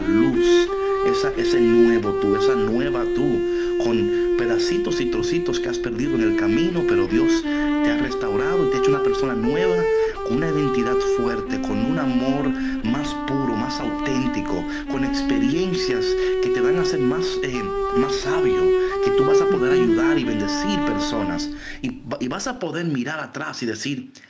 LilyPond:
\new Staff \with { instrumentName = "viola" } { \time 4/4 \tempo 4 = 89 e'8 f'8 g'4 f'4 g'4 | f'1~ | f'4 e'4 f'8 e'8 d'4 | g'2 a'4 g'4~ |
g'4 c'2 d'4~ | d'2 cis'4 fis'4~ | fis'2 g'4 fis'4 | g'4 fis'8 e'8 d'2 | }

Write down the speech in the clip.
luz esa, ese nuevo tú, esa nueva tú, con pedacitos y trocitos que has perdido en el camino, pero Dios te ha restaurado y te ha hecho una persona nueva, con una identidad fuerte, con un amor más puro, más auténtico, con experiencias que te van a ser más, eh, más sabio, que tú vas a poder ayudar y bendecir personas. Y, y vas a poder mirar atrás y decir,